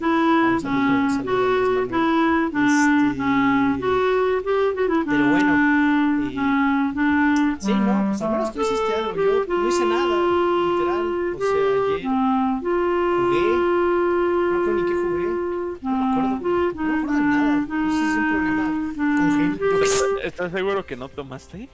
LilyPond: \new Staff \with { instrumentName = "clarinet" } { \time 4/4 \tempo 4 = 95 e'4 cis'4 fis'4 e'4 | d'4 cis'4 fis'4 g'8 fis'16 e'16 | d'2 cis'4 d'4 | g4 a8 a'4 g'8 f'4~ |
f'2 g'4 c'4 | f'1~ | f'4 c'4 f'8 dis'8 d'4 | dis'2 d'4 g'4 | }